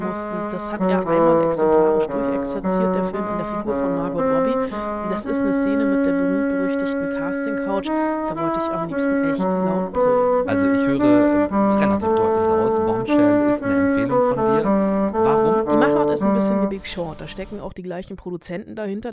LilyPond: \new Staff \with { instrumentName = "bassoon" } { \time 4/4 \tempo 4 = 115 gis4. fis8 e4 dis4 | cis4 fis4 gis4 cis4 | c'4 gis4 cis'2~ | cis'2. dis'4 |
e'4 cis'4 fis4 b4 | cis'4 d'4 g4 a4~ | a4 d'4 cis'4 b8 a8 | g4 a4 d4 g4 | }